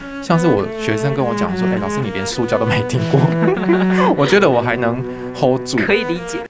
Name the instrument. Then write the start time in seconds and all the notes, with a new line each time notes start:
cello
0.00 C#4
0.29 B3
0.60 A3
1.19 G#3
1.49 F#3
1.77 G#3
2.03 A#3
2.34 B3
2.96 E3
3.55 F#3
4.10 B2
5.87 B3
6.16 A#3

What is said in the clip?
像是我学生跟我讲说：“哎、欸，老师，你连塑胶都没听过。”我觉得我还能 hold 住，可以理解。